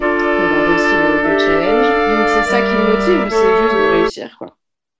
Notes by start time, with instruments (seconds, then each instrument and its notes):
0.00 bassoon D4, clarinet F4, oboe A4, flute D5
1.23 clarinet G4, flute E5
1.61 clarinet A4, oboe D5, flute F5
2.44 bassoon G3, clarinet A#4, flute E5
3.29 bassoon A3, clarinet A4, oboe C#5
3.71 clarinet G4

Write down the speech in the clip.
d'avoir réussi le, le, challenge. Donc c'est ça qui me motive, c'est juste de réussir, quoi.